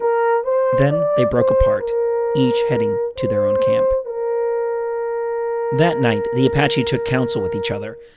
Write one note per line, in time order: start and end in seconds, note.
0.00 0.44 A#4
0.44 0.89 C5
0.89 1.34 D5
1.35 1.79 C5
1.79 3.14 A#4
3.16 4.05 C5
4.05 8.11 A#4